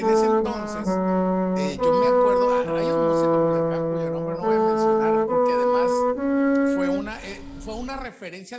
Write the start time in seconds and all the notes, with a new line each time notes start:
0.00 A3
0.42 G#3
0.84 F#3
1.77 B3
2.64 E3
4.40 A3
5.26 B3
6.15 C#4